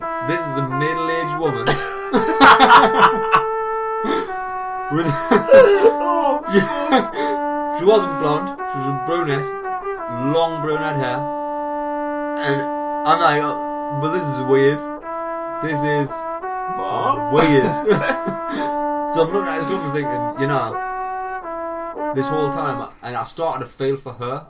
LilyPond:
\new Staff \with { instrumentName = "trombone" } { \time 4/4 \tempo 4 = 84 e'4 f'4 g'4 a'4~ | a'2 fis'4 e'4 | d'4 e'4 d'4 cis'4 | fis'4 g'8 fis'16 g'16 e'4 d'4~ |
d'1~ | d'4 e'4 d'8 e'8 fis'4 | d'4 e'4 d'4 cis'4 | d'8 e'8 fis'4 e'8. d'16 cis'4 | }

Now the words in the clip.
this is a middle aged woman with." oh, she wasn't blonde. She was a brunette, long brunette hair, and I'm like, oh, "Well, this is weird. This is." Mom? weird. so I'm looking at this woman thinking, you know, this whole time, and I started to feel for her.